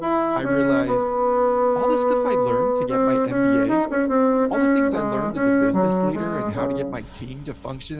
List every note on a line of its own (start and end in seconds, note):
0.00 0.41 E4
0.43 0.84 C#4
0.86 2.88 B3
2.88 3.29 C4
3.29 3.67 C#4
3.67 3.88 D#4
3.90 4.08 C#4
4.08 4.49 C4
4.50 4.91 C#4
4.91 5.32 G#3
5.34 5.73 C#4
5.73 6.13 F#3
6.13 6.53 G#3
6.53 6.93 C#3